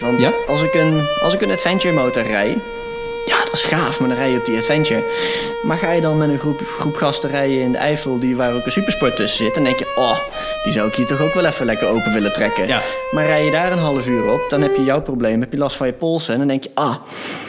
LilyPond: \new Staff \with { instrumentName = "violin" } { \time 4/4 \tempo 4 = 128 ais'4 c''4 d''4 c''4~ | c''4 ais'2.~ | ais'1~ | ais'1~ |
ais'2 dis''2 | c''4 cis''4 dis''4 cis''4~ | cis''4 dis''8 f''8 dis''8 ais'8 c''4~ | c''2 b'4 g'4 | }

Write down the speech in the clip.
Want Ja? als, ik een, als ik een adventure motor rij... Dat is gaaf, maar dan rij je op die adventure. Maar ga je dan met een groep, groep gasten rijden in de Eifel... Die, waar ook een supersport tussen zit... dan denk je, oh, die zou ik hier toch ook wel even lekker open willen trekken. Ja. Maar rij je daar een half uur op, dan heb je jouw probleem... heb je last van je polsen en dan denk je, ah...